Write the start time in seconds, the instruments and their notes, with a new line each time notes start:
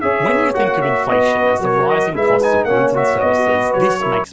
0.00 tuba C#4, trombone G#4, horn C#5, trumpet E5
0.28 tuba B3
0.53 tuba A#3, trombone F#4, trumpet F#5
0.81 trumpet E5
1.08 tuba B3, horn B4, trumpet D#5
1.59 tuba F#3, horn A#4, trumpet C#5
1.88 trumpet D#5
2.13 tuba G#3, trombone E4, horn B4, trumpet E5
2.42 trombone D#4, trumpet G#5
2.63 tuba A#3, trombone C#4, horn C#5, trumpet F#5
2.93 trombone F#4, trumpet E5
3.20 tuba B3, trumpet D#5
3.36 horn F#4
3.45 horn B4
3.73 tuba F#3, trumpet C#5
4.00 trombone E4, horn A#4